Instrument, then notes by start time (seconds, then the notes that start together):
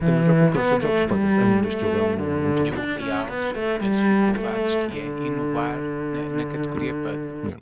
cello
0.00 E3
0.55 B3
0.81 A3
1.10 G3
1.63 A3
2.17 D3
2.75 D4
3.00 C#4
3.28 B3
3.55 A3
3.80 G3
4.36 A3
4.91 D3